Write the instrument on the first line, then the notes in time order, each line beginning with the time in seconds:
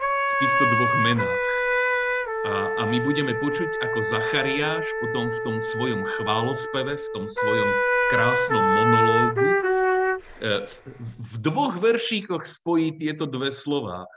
trumpet
0.00 C#5
1.17 B4
2.26 A4
7.36 B4
8.49 A4
9.36 G4
9.63 F#4